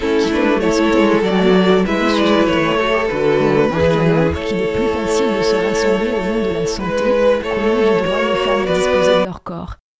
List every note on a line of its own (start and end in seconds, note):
0.00 0.95 A3
0.00 0.30 C#4
0.00 0.62 E4
0.00 0.31 A4
0.31 0.61 D4
0.31 0.60 B4
0.60 1.22 E4
0.60 1.85 A4
0.60 1.22 C#5
0.95 1.22 G#3
1.22 1.84 F#3
1.22 1.84 F#4
1.22 1.85 D5
1.85 2.46 G#3
1.85 2.79 E4
1.85 2.76 B4
1.85 2.16 E5
2.16 2.46 D5
2.46 3.08 A3
2.46 3.07 C#5
2.76 2.92 F#4
2.76 3.69 A4
2.92 3.07 G4
3.07 3.70 D3
3.07 3.71 F#4
3.07 4.31 B4
3.70 4.32 E3
3.70 8.03 E4
3.70 4.35 G#4
4.33 6.79 A3
4.33 6.78 A4
4.33 6.81 C#5
6.78 7.41 G#3
6.78 7.40 B4
6.78 7.43 B4
7.42 8.04 A3
7.42 8.05 A4
7.42 8.66 C#5
8.03 8.67 A#3
8.03 9.25 F#4
8.03 8.65 C#5
8.65 9.25 B3
8.65 9.25 B4
8.65 9.25 D5